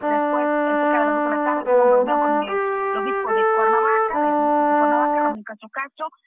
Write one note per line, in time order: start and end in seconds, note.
0.01 1.65 D4
1.65 2.05 B3
2.05 2.47 D4
2.47 3.27 G4
3.27 4.09 A4
4.12 5.35 D4